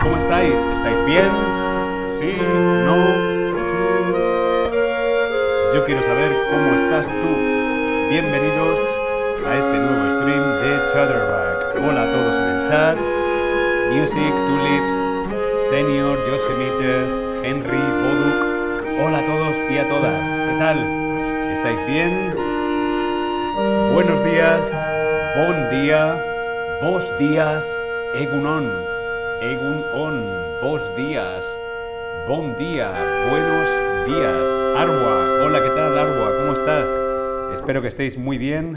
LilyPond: <<
  \new Staff \with { instrumentName = "oboe" } { \time 4/4 \tempo 4 = 51 ais'2 c''4 cis''8 dis''8 | f''4 g''4 gis''2 | f''2 fis''4 gis''4 | ais''4 dis''2 f''4 |
g''2~ g''8 gis''8 ais''4~ | ais''4 g''4 f''2~ | f''1 | g''4 e''2. | }
  \new Staff \with { instrumentName = "horn" } { \time 4/4 f'4 ais'4 a'4 ais'8 c''8 | cis''8 c''8 ais'4 gis'8 ais'8 c''4 | cis''2. b'4 | ais'4 c''2 ais'4~ |
ais'1 | d''4 dis''4 d''2~ | d''1~ | d''4 c''2. | }
  \new Staff \with { instrumentName = "clarinet" } { \time 4/4 cis'2 f'2 | ais'8 gis'8 g'8 f'8 dis'4 gis'4~ | gis'2 cis'4 f'4 | cis'4 gis'2 f'4 |
dis'2. f'4 | ais'1~ | ais'1 | g'1 | }
  \new Staff \with { instrumentName = "double bass" } { \time 4/4 ais4 fis4 f4 ais4~ | ais4 dis'8 cis'8 c'4 gis4 | cis'4 b4 ais4 gis4 | fis4 gis4 c'4 d'4 |
dis'4 dis4 dis'4 d'4 | g4 dis4 ais2~ | ais1 | b4 c'2. | }
>>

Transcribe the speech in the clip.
¿Cómo estáis? ¿Estáis bien? ¿Sí? ¿No? Mm. Yo quiero saber cómo estás tú. Bienvenidos a este nuevo stream de Chatterback. Hola a todos en el chat. Music, Tulips, Senior, Yosemite, Henry, Boduk. Hola a todos y a todas. ¿Qué tal? ¿Estáis bien? Buenos días, bon día, vos días, egunon, egun on, vos días, bon día, buenos días. Arbua, hola, ¿qué tal, Arbua? ¿Cómo estás? Espero que estéis muy bien.